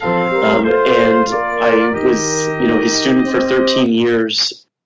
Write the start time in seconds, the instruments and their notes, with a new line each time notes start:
0.00 tuba F3, trombone C4, horn A4, trumpet F5
0.30 tuba G3, horn A#4
0.63 tuba A3, trombone F4, trumpet C5, horn C5
1.28 tuba A#3, horn A#4, trumpet D5
1.92 tuba D#3, trombone G4, trumpet D#5
2.59 tuba D#4
3.23 tuba C4, horn C5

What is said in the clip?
Um, and I was, you know, his student for 13 years.